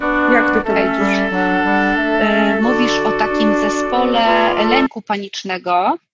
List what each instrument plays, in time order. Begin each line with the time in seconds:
0.00 bassoon B3, clarinet D4, oboe F#4, flute D5
0.63 bassoon A3, clarinet C#4, oboe A4, flute E5
0.98 bassoon G3
1.30 bassoon F#3, clarinet D4, flute F#5
1.64 bassoon G3
1.96 bassoon A3, flute E5
2.28 clarinet C#4
2.58 bassoon D3, clarinet F#4, flute D5
3.28 bassoon D4
3.91 bassoon C4
4.23 bassoon B3, clarinet F4, oboe G#4
4.55 bassoon A3, oboe A4